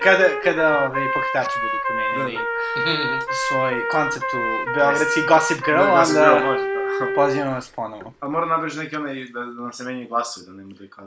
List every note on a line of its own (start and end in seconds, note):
0.00 0.19 A#4
0.19 0.43 G#4
0.43 0.55 G4
0.56 0.91 A#4
0.93 1.40 C5
1.42 1.83 C#5
1.83 2.30 C5
2.35 3.26 A#4
3.26 3.71 C5
3.71 4.17 A#4
4.20 4.66 C5
4.66 5.59 A#4
5.61 6.07 C5
6.07 7.48 G4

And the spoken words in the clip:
Kada, kada ove, pokretači budu promenili svoj koncept u Beogradski Gossip Girl, Da, da, onda da, može to. pozivamo vas ponovo. Ali mora nabraš neki onaj, da, da nam se menjaju glasovi, da ne bude kao